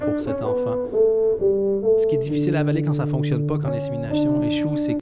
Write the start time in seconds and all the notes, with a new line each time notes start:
0.00 D4
0.26 C#4
0.44 B3
0.92 A3
1.40 G3
1.82 A3
2.27 D3
3.63 C#4
4.10 D4